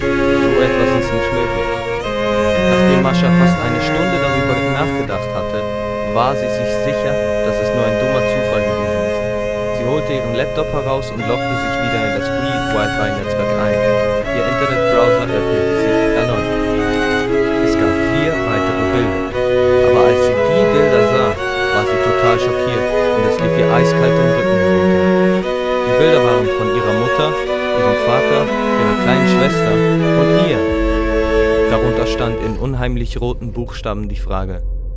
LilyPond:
<<
  \new Staff \with { instrumentName = "violin" } { \time 4/4 \tempo 4 = 59 cis''2 dis''4 f''4~ | f''4 dis''2.~ | dis''2. f''4 | fis''4 dis''4 e''4 dis''4~ |
dis''8 fis''8 e''2 dis''4 | e''4 fis''8 e''8 dis''4 cis''4~ | cis''4 dis''4 cis''4 d''4 | e''4. d''8 cis''2 | }
  \new Staff \with { instrumentName = "violin" } { \time 4/4 gis'4 ais'4 c''4 cis''4~ | cis''4 c''2.~ | c''2. cis''4~ | cis''4 c''4 cis''8 b'8 a'4 |
gis'2 fis'4 b'4~ | b'4 cis''4. b'4. | ais'4 b'4 cis''4 b'4~ | b'4 a'8 gis'8 a'2 | }
  \new Staff \with { instrumentName = "viola" } { \time 4/4 f'2 gis'2~ | gis'1~ | gis'1~ | gis'2. fis'8 e'8 |
dis'4 e'4 cis'4 fis'4 | gis'4 fis'4. gis'16 a'16 gis'4 | fis'1 | b4 e'2. | }
  \new Staff \with { instrumentName = "cello" } { \time 4/4 cis'8 c'8 ais4 gis8 fis8 f8 dis8 | cis4 gis2.~ | gis2. cis'4~ | cis'4 gis4 cis'2 |
c'4 cis'4 ais4 b4 | gis4 ais4 b4 e4 | fis4 b4 ais4 b8 a8 | gis8 fis8 e4 a2 | }
>>